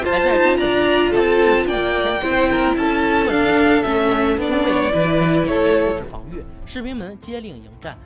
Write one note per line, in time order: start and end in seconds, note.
0.00 2.18 F4
0.00 0.31 F4
0.00 0.58 C5
0.00 0.56 A5
0.31 0.57 D#4
0.56 1.12 D4
0.56 1.10 D5
0.56 1.11 A#5
1.10 1.66 C4
1.10 1.65 A4
1.10 1.66 A5
1.66 2.20 A#3
1.66 2.21 D5
1.66 2.76 G5
2.21 2.76 C4
2.21 3.30 E4
2.21 2.49 C5
2.50 2.76 A#4
2.76 3.29 C#4
2.76 4.67 A4
2.76 3.30 A5
3.29 3.84 D4
3.29 3.82 F5
3.82 4.37 A3
3.82 4.38 C#4
3.82 4.37 E5
4.37 4.91 B3
4.37 4.91 D4
4.37 5.47 D5
4.67 4.93 C#5
4.91 5.48 E3
4.91 6.00 E4
4.91 5.47 B4
5.47 6.02 A3
5.47 6.04 A4
5.47 6.01 C#5